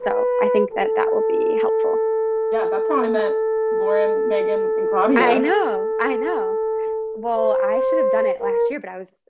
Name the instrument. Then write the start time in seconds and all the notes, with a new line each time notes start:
horn
0.00 B4
0.70 A4
7.34 C5
8.39 A#4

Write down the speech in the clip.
So I think that that will be helpful. Yeah, that's how I met Lauren, Megan, and Claudia. I know. I know. Well, I should have done it last year, but I was